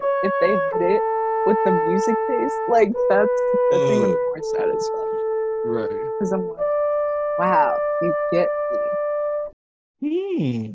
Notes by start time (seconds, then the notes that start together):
0.00 C#5
0.72 A4
2.93 B4
4.38 A4
6.57 D5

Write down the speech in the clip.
if they hit it with the music taste, like that's that's even Uh. more satisfying. Right. Because I'm like, wow, you get me. Hmm.